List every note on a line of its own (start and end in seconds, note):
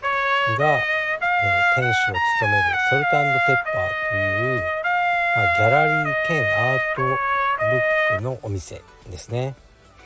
0.02 0.58 C#5
0.58 1.19 D#5
1.21 1.81 F5
1.81 2.11 F#5
2.14 2.42 A#5
2.42 2.73 G#5
2.73 3.02 F#5
3.02 3.63 F5
3.65 4.83 D#5
4.83 6.04 F5
6.04 6.95 D#5
6.96 7.57 C#5
7.58 8.18 D#5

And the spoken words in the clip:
が、えー、店主を務めるソルトペッパーという、まあ、ギャラリー兼アートブックのお店ですね。